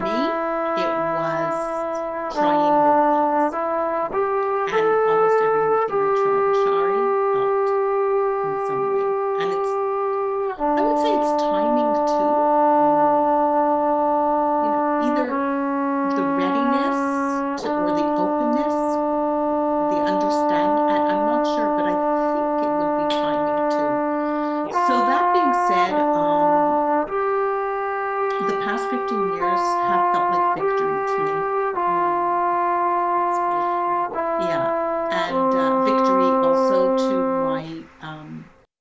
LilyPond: \new Staff \with { instrumentName = "trombone" } { \time 4/4 \tempo 4 = 51 e'2 d'4 e'8 g'8 | a'4 g'2.~ | g'4 d'2.~ | d'4 cis'2 d'4~ |
d'1~ | d'4 f'4 d'4 g'4~ | g'4 f'4 g'4 f'4~ | f'4 e'4 c'2 | }